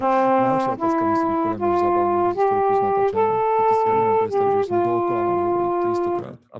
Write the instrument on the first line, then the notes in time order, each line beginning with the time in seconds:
saxophone
0.00 C4
0.77 E4
1.56 F4
2.34 G4
3.12 A4
4.27 G4
4.65 F4